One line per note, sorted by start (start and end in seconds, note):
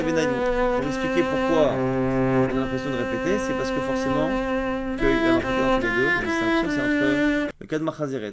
0.00 0.83 B3
0.83 1.66 C4
1.66 2.50 C3
2.50 4.98 C4
4.98 5.40 E4
5.43 5.81 C4
5.81 6.23 F4
6.25 6.65 E4
6.65 7.48 D4